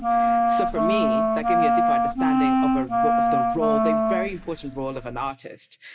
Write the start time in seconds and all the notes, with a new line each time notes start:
0.00 A#3
0.72 A3
1.41 A#3
2.15 C4
2.87 A#3
3.56 A3